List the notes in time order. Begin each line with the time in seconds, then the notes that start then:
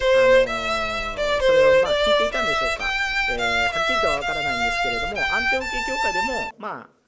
0.00 C5
0.46 E5
1.17 D5
1.40 C5
1.85 D5
2.32 E5
2.79 G5
3.38 F5
3.72 E5
4.21 F5
5.15 G5
5.60 A5